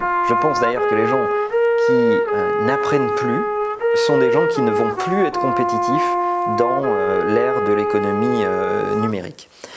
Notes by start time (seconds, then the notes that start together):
0.00 F4
0.75 G#4
1.50 A#4
2.26 G#4
3.80 A#4
4.55 G#4
4.95 F#4
5.32 F4
6.83 G#4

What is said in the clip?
Je pense d'ailleurs que les gens qui euh, n'apprennent plus sont des gens qui ne vont plus être compétitifs dans euh, l'ère de l'économie euh, numérique.